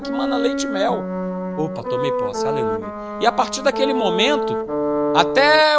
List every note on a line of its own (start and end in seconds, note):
0.00 0.88 C#4
0.88 1.82 F#3
1.82 2.29 B3
2.32 2.79 A3
2.80 3.70 G#3
3.70 4.64 A3
4.66 5.60 D3